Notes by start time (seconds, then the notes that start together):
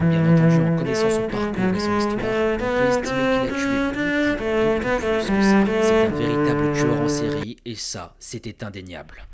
0.00 E3
0.85 A3
1.32 G#3
1.57 F#3
1.74 G#3
2.21 A3
2.59 B3
3.04 C4
3.50 C#4
3.94 D4
4.38 A3
4.82 B3
5.01 A3
5.27 G3
5.66 A3
6.10 D3